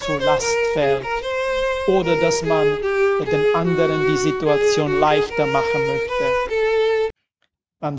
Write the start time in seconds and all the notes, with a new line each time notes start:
0.01 C#5
0.19 C5
0.39 A#4
0.80 G#4
1.02 A#4
1.22 C5
2.02 A#4
2.44 G#4
2.82 G4
3.25 G#4
3.64 F#4
4.45 G#4
4.86 F#4
5.08 G#4
5.29 A#4
6.07 B4
6.49 A4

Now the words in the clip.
zur Last fällt? Oder dass man dem anderen die Situation leichter machen möchte? Man